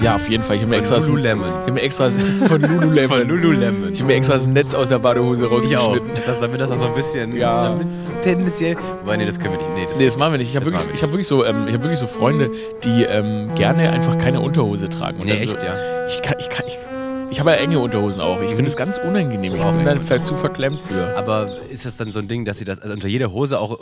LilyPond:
\new Staff \with { instrumentName = "double bass" } { \time 4/4 \tempo 4 = 89 d'8 c'8 ais4 fis4 g4 | c'4 g4 c4 c'8 ais8 | a4 ais4 dis4 f4 | ais8 gis8 fis8 f8 dis2 |
gis4 cis'8 b8 a4 b4 | e2. b4~ | b4 c'4 cis'8 b8 ais4 | b4 e4 fis4 b4 | }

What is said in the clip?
Ja, auf jeden Fall. Ich habe mir extra Lululemon. Ich habe mir extra von Lululemon. von Lululemon. Ich habe mir extra das Netz aus der Badehose rausgeschnitten. Ich auch. Das, damit das auch so ein bisschen ja. tendenziell. Wobei, nee, das können wir nicht. Nee, das, nee, das machen wir nicht. Ich habe wirklich, ich hab wirklich, so, ähm, hab wirklich so Freunde, die ähm, gerne einfach keine Unterhose tragen. Und nee, echt, so, ja. Ich kann, ich kann, ich, ich habe ja enge Unterhosen auch. Ich mhm. finde es ganz unangenehm. Ich, ich bin da zu verklemmt für. Aber ist das dann so ein Ding, dass sie das also unter jeder Hose auch